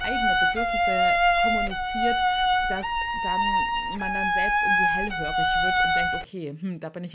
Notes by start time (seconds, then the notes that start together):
0.00 F#5
0.56 F5
1.69 F#5
2.82 A#5
3.98 G#5
5.09 F#5